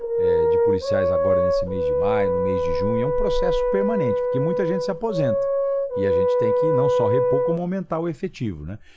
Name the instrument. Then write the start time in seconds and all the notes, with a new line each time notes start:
horn
0.00 A#4
0.80 C#5
1.66 B4
5.06 C#5
5.89 B4